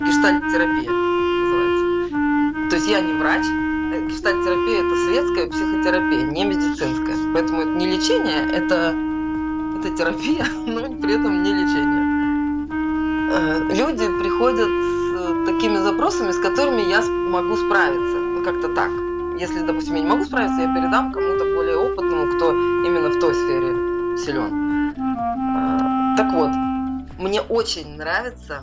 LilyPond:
\new Staff \with { instrumentName = "clarinet" } { \time 4/4 \tempo 4 = 71 d'8 dis'8 f'4. d'8 dis'4~ | dis'4 f'4. dis'4 d'8 | dis'1~ | dis'4 d'2 dis'4~ |
dis'8 f'4. e'4 f'4~ | f'2. dis'8 d'8 | c'4 g'4 f'2~ | f'8. dis'16 d'8 c'16 ais16 c'2 | }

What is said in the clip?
гештальт-терапия называется. То есть я не врач, э, гештальт-терапия– это светская психотерапия, не медицинская. Поэтому это не лечение, это, это терапия, но при этом не лечение. Э, люди приходят с э, такими запросами, с которыми я могу справиться. Ну, как-то так. Если, допустим, я не могу справиться, я передам кому-то более опытному, кто именно в той сфере силен. Э, так вот, мне очень нравится